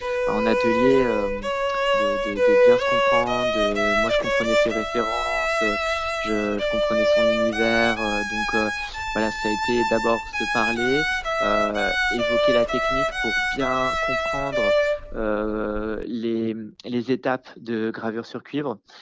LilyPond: \new Staff \with { instrumentName = "violin" } { \time 4/4 \tempo 4 = 128 b'2. cis''4~ | cis''4 b'4 cis''4 dis''4 | e''8. d''16 cis''8 d''8 e''2~ | e''2 d''2 |
fis''4 gis''2 a''4~ | a''2 gis''4 fis''4 | e''4 fis''4 d''4 e''4 | fis''4 e''2 d''4 | }